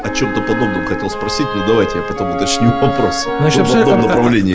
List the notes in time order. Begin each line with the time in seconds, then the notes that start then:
0.00 C4 D#4 G#4 G#5
1.05 G#3 G#4 C5
2.14 C#4 C#5 F5
3.23 A#3 C#4 F#5
3.78 D#4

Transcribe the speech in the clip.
о чем-то подобном хотел спросить, но давайте я потом уточню вопрос. Значит, Мы в одном абсо- а- направлении.